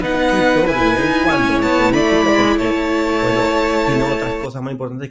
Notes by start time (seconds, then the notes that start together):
0.00 B3 D#4 B4 F#5
0.64 E4 G#5
0.95 D#4
1.29 C#4 C#5
1.61 B3 A5
1.92 A3 D5 B5
2.25 G#3
2.56 A3 C#5 A5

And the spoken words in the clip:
un poquito de vez en cuando en política porque, bueno, tiene otras cosas más importantes